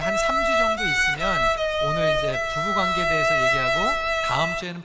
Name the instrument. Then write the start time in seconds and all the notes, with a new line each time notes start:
violin
0.00 E5
0.77 F#5
1.20 E5
1.56 D#5
2.32 E5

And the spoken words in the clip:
한 3주 정도 있으면 오늘 이제 부부 관계에 대해서 얘기하고 다음 주에는